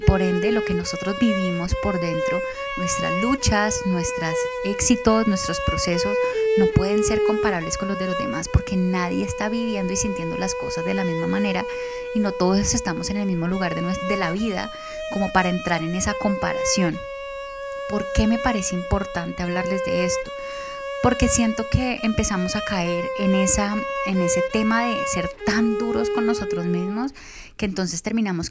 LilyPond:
\new Staff \with { instrumentName = "violin" } { \time 4/4 \tempo 4 = 71 gis'4 cis''4 c''4 cis''4 | b'2 cis''4 b'8 a'8 | gis'4 cis''4 b'2~ | b'1 |
cis''4 dis''2 c''4 | cis''2. c''4 | cis''2 dis''4 c''4 | cis''8 c''8 cis''4 gis'2 | }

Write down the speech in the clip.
por ende, lo que nosotros vivimos por dentro, nuestras luchas, nuestros éxitos, nuestros procesos, no pueden ser comparables con los de los demás porque nadie está viviendo y sintiendo las cosas de la misma manera y no todos estamos en el mismo lugar de, la vida como para entrar en esa comparación. ¿Por qué me parece importante hablarles de esto? Porque siento que empezamos a caer en, esa, en ese tema de ser tan duros con nosotros mismos que entonces terminamos